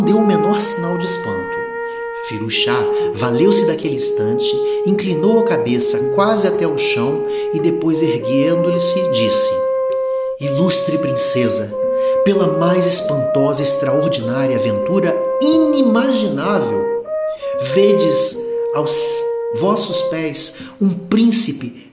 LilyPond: \new Staff \with { instrumentName = "horn" } { \time 4/4 \tempo 4 = 95 gis'4 ais'2. | gis'4 ais'4 gis'2 | ais'4 gis'2.~ | gis'8 ais'8 c''2.~ |
c''8 cis''2 c''4 cis''8~ | cis''8 dis''4 cis''4 c''4.~ | c''2 ais'4 dis''8 cis''8 | c''4 ais'2~ ais'8 c''8 | }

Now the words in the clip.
deu o menor sinal de espanto. Firuchá valeu-se daquele instante, inclinou a cabeça quase até o chão e depois erguendo-lhe-se disse: Ilustre princesa, pela mais espantosa e extraordinária aventura inimaginável, vedes aos vossos pés um príncipe